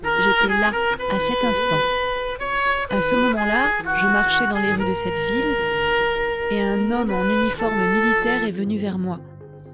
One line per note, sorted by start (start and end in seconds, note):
0.03 0.48 A#4
0.48 0.72 G#4
0.72 0.96 A#4
0.98 2.39 B4
2.39 2.87 C#5
2.89 3.35 B4
3.35 3.83 G#4
3.84 4.54 F#4
4.54 4.78 G#4
4.78 7.06 A#4
7.07 7.55 B4
7.57 8.48 A4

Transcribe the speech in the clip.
J'étais là, à cet instant. À ce moment-là, je marchais dans les rues de cette ville et un homme en uniforme militaire est venu vers moi.